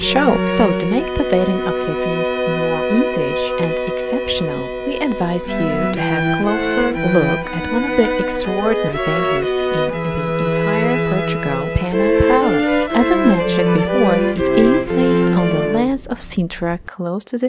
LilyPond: <<
  \new Staff \with { instrumentName = "violin" } { \time 4/4 \tempo 4 = 121 cis''2 dis''2~ | dis''1~ | dis''2. e''4 | g''4 fis''4 g''4 fis''4~ |
fis''4 dis''4 e''4 dis''4 | e''1 | c''4 f''4 e''4 d''4~ | d''4 c''4 a'4 d''4 | }
  \new Staff \with { instrumentName = "violin" } { \time 4/4 ais'2 b'2~ | b'1~ | b'1~ | b'4 c''4 b'2~ |
b'2 cis''4 b'4~ | b'1 | a'4. b'8 c''4. b'16 a'16 | b'4 g'4 f'2 | }
  \new Staff \with { instrumentName = "viola" } { \time 4/4 fis'1~ | fis'1~ | fis'2. b4 | e'2. dis'4~ |
dis'4 gis'4 fis'2 | gis'1 | e'4 d'4 e'4 a'4 | g'8 f'8 e'4 c'4 a4 | }
  \new Staff \with { instrumentName = "cello" } { \time 4/4 fis2 b2~ | b1~ | b2. g8 fis8 | e4 a4 e4 b4~ |
b2 ais4 b4 | e1 | a4 d'4 a8 g8 f4 | g4 c4 f4. d8 | }
>>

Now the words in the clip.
show. So to make the wedding of your dreams more vintage and exceptional, we advise you to have a closer look at one of the extraordinary venues in the entire Portugal, Pena Palace. As I mentioned before, it is placed on the lands of Sintra close to the